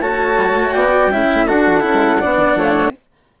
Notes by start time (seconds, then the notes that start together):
0.00 A3 F#4 C#5 A5
0.71 B3 D5 G5
1.10 C#4 E4 E5
1.47 D4 F#4 A4 F#5
1.80 C#4 E4
2.20 B3 D4 D5
2.56 A3 C#5